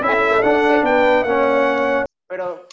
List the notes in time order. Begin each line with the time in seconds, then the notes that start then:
0.00 C#4 E4 A4 E5
0.42 D4 F#5
0.82 B3 B4 G5
1.23 A#3 C#4 C#5 F#5